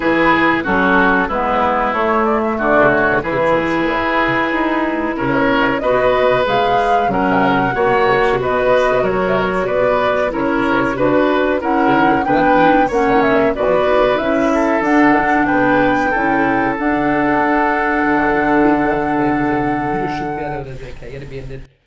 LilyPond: <<
  \new Staff \with { instrumentName = "flute" } { \time 4/4 \tempo 4 = 93 b'4 a'4 b'4 cis''8 d''16 e''16 | d''8 cis''8 b'2. | cis''4 dis''4 f''4 fis''4~ | fis''4 dis''4 cis''4 d''4 |
cis''4 b'4 fis''4 g''4 | fis''8 e''8 d''4 e''4 fis''4 | g''2 fis''2~ | fis''1 | }
  \new Staff \with { instrumentName = "oboe" } { \time 4/4 gis'4 fis'4 e'2 | fis'4 gis'2. | ais'4 b'2 ais'4 | cis''4 b'4 ais'4 b'4 |
ais'4 b'4 ais'4 b'4 | cis''4 b'4. a'4. | b'4 a'2.~ | a'1 | }
  \new Staff \with { instrumentName = "clarinet" } { \time 4/4 e'4 cis'4 b4 a4~ | a4 e'2.~ | e'4 fis'4 gis'4 cis'4 | fis'1 |
e'4 fis'4 e'4 d'4 | cis'4 fis'4 e'4 d'4~ | d'4 e'4 d'2~ | d'1 | }
  \new Staff \with { instrumentName = "bassoon" } { \time 4/4 e4 fis4 gis4 a4 | d4 e4 e'4 dis'4 | cis'4 b4 gis4 fis4 | ais4 b4 fis4 b4 |
cis'4 d'4 cis'4 b4 | ais4 b4 cis'4 d'4 | b4 cis'4 d'2 | d1 | }
>>